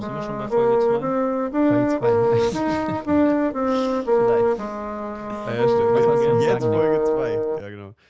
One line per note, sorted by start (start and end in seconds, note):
0.00 0.49 G#3
0.49 1.00 A#3
1.00 1.51 C4
1.52 2.01 D4
2.01 2.51 A#3
2.52 3.03 D#4
3.06 3.53 D4
3.53 4.04 C4
4.05 4.56 A#3
4.58 5.57 G#3
5.57 6.58 A#3
6.58 7.60 D#3